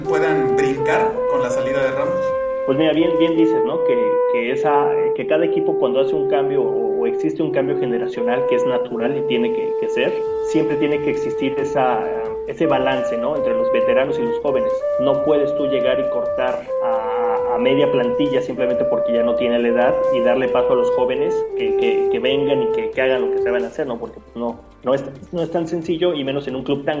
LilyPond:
\new Staff \with { instrumentName = "horn" } { \time 4/4 \tempo 4 = 81 g'4 a'8 b'8 c''2 | b'8 a'8 b'4 a'4 g'4~ | g'2 fis'4 b'4 | a'1~ |
a'4 d''4 c''4 ais'8 c''8 | d''2~ d''8 c''8 b'4~ | b'4 d''4. c''4 b'8~ | b'8 a'8 g'4 a'4 g'4 | }